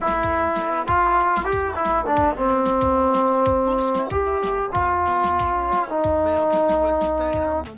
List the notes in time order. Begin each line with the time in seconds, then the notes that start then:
0.00 E4
0.86 F4
1.44 G4
1.75 E4
2.06 D4
2.36 C4
4.10 G4
4.71 F4
5.89 D#4